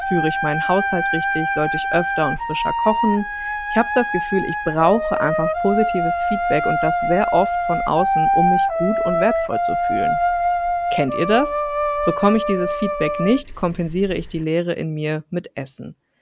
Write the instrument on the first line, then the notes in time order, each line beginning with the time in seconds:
flute
0.00 G5
2.38 A#5
3.16 G#5
4.77 D#5
5.53 F5
7.91 G5
8.69 E5
9.49 F5
11.07 D5